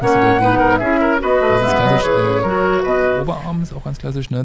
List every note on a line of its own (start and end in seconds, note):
0.00 0.41 A#3
0.00 0.40 C#4
0.00 0.41 C#5
0.00 0.76 F#5
0.40 0.80 B3
0.40 0.80 D#4
0.40 0.58 B4
0.58 0.78 A#4
0.76 1.20 C#4
0.76 1.18 E4
0.76 0.99 G#4
0.76 1.17 E5
1.00 1.21 A#4
1.18 1.40 B3
1.18 1.59 F#4
1.18 2.42 B4
1.18 1.62 D#5
1.40 1.60 A3
1.60 1.80 G#3
1.60 2.01 B3
1.60 1.82 E5
1.82 2.04 F#3
1.82 2.02 D#5
2.01 2.21 E3
2.01 2.41 G#4
2.01 2.83 C#5
2.21 2.41 C#3
2.42 2.83 F#3
2.42 3.26 F#4
2.42 2.82 A#4
2.82 3.24 B2
2.82 3.23 B4
2.82 3.25 D#5